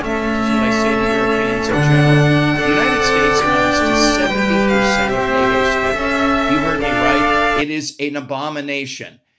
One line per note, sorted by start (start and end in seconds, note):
0.00 1.71 A3
0.00 1.69 C#4
0.00 2.60 A4
0.00 1.72 E5
1.71 2.57 D3
1.71 2.56 D4
1.71 3.41 F#5
2.56 2.98 D4
2.56 3.40 A4
2.56 4.29 D5
2.98 3.40 C4
3.41 3.80 B3
3.41 4.27 D4
3.41 4.68 G5
3.80 4.22 A3
4.27 5.10 G3
4.27 5.91 G4
4.27 5.11 B4
4.68 5.09 F5
5.09 5.94 C4
5.09 5.93 C5
5.09 6.78 E5
5.91 6.79 C#4
5.91 7.60 A4
5.91 6.78 E5
6.79 7.62 D4
6.79 7.62 D5
6.79 7.62 F5